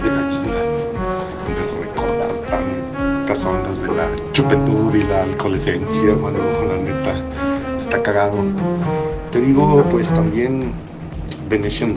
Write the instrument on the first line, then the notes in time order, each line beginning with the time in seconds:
double bass
0.00 C#4
0.46 A#3
0.95 F#3
1.45 G#3
1.95 A#3
2.45 C4
2.93 C#4
3.39 F#3
3.91 G#3
4.40 C#3
4.89 G#3
5.85 A3
6.38 A#3
6.86 C4
7.36 C#4
7.61 C4
7.85 A#3
8.09 G#3
8.33 G3
8.58 F3
8.83 D#3
9.31 G#3
9.54 G3
9.81 F3
10.07 E3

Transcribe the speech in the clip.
de gallina de recordar tantas ondas de la chupentud y la alcoholescencia, mano, la neta, está cagado. Te digo, pues también Venetian